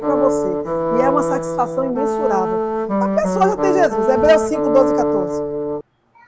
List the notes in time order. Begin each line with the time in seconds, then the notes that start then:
0.00 D3
0.64 E3
1.94 A3
2.87 G3
3.23 F#3
3.55 D3
3.89 A3
4.51 D3